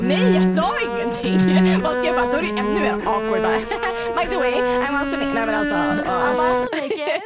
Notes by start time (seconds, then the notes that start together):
0.01 F#3
0.63 A#3
1.23 F#3
1.80 B3
2.39 G#3
3.05 A3
3.62 A#3
4.26 B3
4.85 C#4
5.43 D4
6.07 B3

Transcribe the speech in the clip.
Nej, jag sa ingenting. Vad ska jag bara, då är det ännu mer awkward. Bara, By the way, I'm also naked. Nej men alltså. uh. I'm also naked.